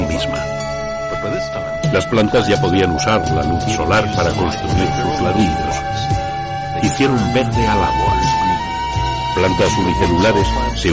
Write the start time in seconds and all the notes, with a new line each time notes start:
0.00 E5
2.17 F#5
4.31 G5
7.52 A5
8.57 A#5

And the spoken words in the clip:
misma. Las plantas ya podían usar la luz solar para construir sus ladrillos. Hicieron verde al agua. Plantas unicelulares se